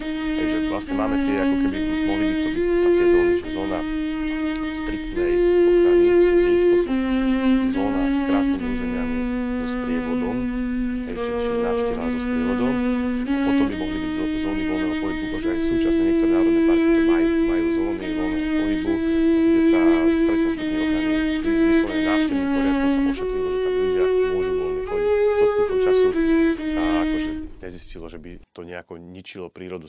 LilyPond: \new Staff \with { instrumentName = "viola" } { \time 4/4 \tempo 4 = 70 dis'4 cis'4 dis'4 f'4 | dis'2 f'2 | c'4 cis'4 b2~ | b4 ais4 b4. cis'8 |
dis'2 e'2~ | e'4 dis'4 e'2 | dis'4 e'8 dis'8 cis'4 fis'4~ | fis'4 gis'4 fis'8 e'8 dis'4 | }